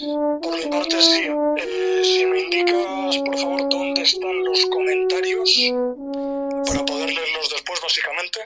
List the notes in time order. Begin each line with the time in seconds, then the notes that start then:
0.00 D4
0.40 E4
0.63 D4
0.83 E4
1.22 D4
1.64 F#4
2.46 F4
2.87 C#4
4.12 F#4
5.55 B3
5.96 C#4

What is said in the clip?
por mi parte sí. Eh, si me indicas, por favor, dónde están los comentarios para poder leerlos después, básicamente.